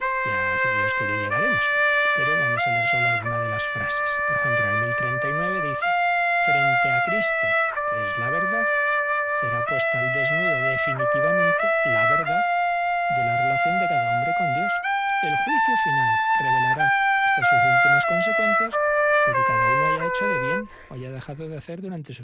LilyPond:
\new Staff \with { instrumentName = "trumpet" } { \time 4/4 \tempo 4 = 93 c''2 d''2 | f''4 d''2.~ | d''4 f''2 e''4 | d''2. e''4~ |
e''4 d''4 e''4 f''4~ | f''2. g''4 | a''2 g''4 f''4 | e''4 d''4 c''4 b'4 | }